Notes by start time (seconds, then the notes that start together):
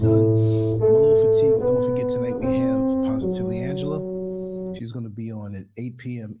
0.00 A2
0.80 A3
1.60 B3
2.41 C4
3.21 F#3